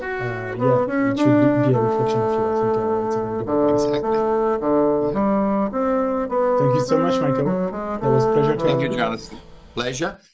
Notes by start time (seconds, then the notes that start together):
0.00 F#4
0.58 B3
0.86 C#4
1.15 D4
1.72 A3
3.45 D3
4.01 A3
4.59 D3
5.13 G3
5.71 C4
6.29 B3
6.87 C4
7.45 F#3
7.71 G#3
7.99 A3
8.55 E3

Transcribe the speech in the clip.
uh, yeah it should be a reflection of you. I think uh, it's a very good advice. Exactly. Yeah. Thank you so much michael. That was pleasure to thank you, you. Jonathan. Pleasure.